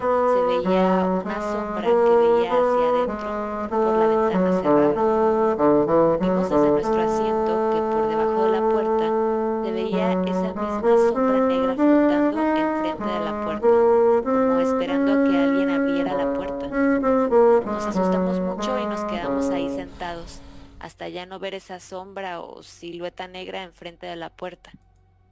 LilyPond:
\new Staff \with { instrumentName = "bassoon" } { \time 4/4 \tempo 4 = 97 b4 fis4 gis4 ais4 | b4 gis4 a4 fis8 d8 | a4 d8 e8 fis8 d8 a4~ | a1 |
fis4 gis8 ais8 c'4 d'4 | dis'4 gis4 ais4 c'4 | cis'2 cis4 cis'8 c'8 | ais8 gis8 fis4 gis4 cis4 | }